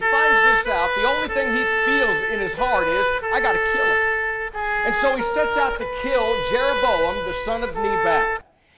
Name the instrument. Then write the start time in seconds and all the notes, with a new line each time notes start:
oboe
0.00 A4
0.64 B4
1.28 A4
2.57 B4
3.21 A4
4.53 G#4
5.17 A#4
5.79 B4
7.74 A4